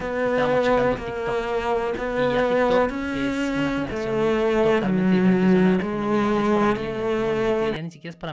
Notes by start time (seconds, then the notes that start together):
0.00 B3
0.97 A#3
1.97 B3
2.89 C#4
3.90 A3
4.82 F#3
5.82 G#3
6.76 A3